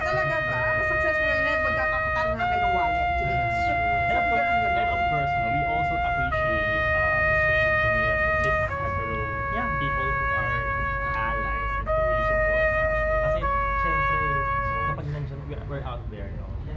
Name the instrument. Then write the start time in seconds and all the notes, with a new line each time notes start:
trumpet
0.00 D#5
2.38 F5
6.31 D#5
8.69 C#5
11.86 D#5
13.41 C#5